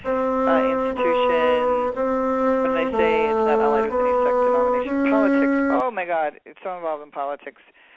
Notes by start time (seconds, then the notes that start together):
0.04 C4
0.95 B3
1.95 C4
2.91 A3
3.89 B3
4.84 C#4